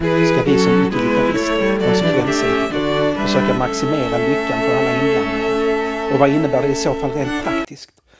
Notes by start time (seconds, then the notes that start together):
0.00 E3 E4 G#4 B4
0.45 F#3 C#4 F#4 A4
0.90 G#3 B3 E4 B4
1.33 A3 C#5
1.59 G3
1.79 F#3 A4 D5
2.02 E3 D4 G4
2.12 D3 F#4
2.25 A3 G4 E5
2.47 C#4
2.69 D3 D4 F#4 D5
3.15 G3 B4 E5
3.59 A3 C#4 A4
7.22 D4 F#5
7.43 C#4 E4 E5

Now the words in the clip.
Ska vi som utilitarister, konsekvensetiker, försöka maximera lyckan för alla inblandade? Och vad innebär det i så fall rent praktiskt?